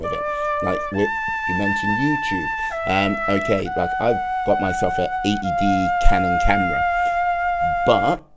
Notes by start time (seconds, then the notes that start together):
0.02 D5
0.93 A5
2.70 E5
3.64 F#5
5.43 F5